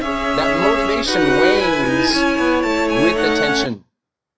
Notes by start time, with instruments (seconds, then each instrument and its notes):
0.00 cello C#4, viola G#4, violin C#5 E5
1.05 cello D#4, viola F#4, violin B4 F#5
1.59 cello E4, viola E4, violin G#5
1.86 cello D#4
2.13 cello C#4, violin C#5
2.38 cello B3
2.62 cello A3, violin A5
2.89 violin G#5
3.14 viola D#4, violin F#5
3.43 viola C#4